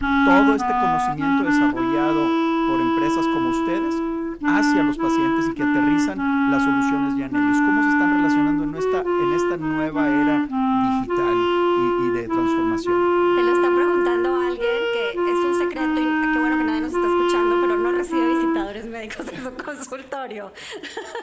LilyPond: \new Staff \with { instrumentName = "clarinet" } { \time 4/4 \tempo 4 = 103 cis'4 b4 cis'8 d'8 e'4~ | e'2.~ e'8 d'8~ | d'8 e'4 d'4 cis'4.~ | cis'8 d'2~ d'8 fis'8 f'8~ |
f'8 dis'8 d'4 c'4 f'4~ | f'4 e'4 f'2~ | f'4 ais'4 f'4 dis'4~ | dis'4 f'2 e'4 | }